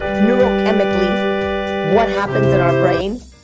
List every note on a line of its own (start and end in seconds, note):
0.00 2.25 G3
0.00 2.28 G4
0.00 2.25 B4
0.00 2.27 D5
2.25 3.01 C3
2.25 3.01 G4
2.25 3.01 C5
2.32 3.01 E4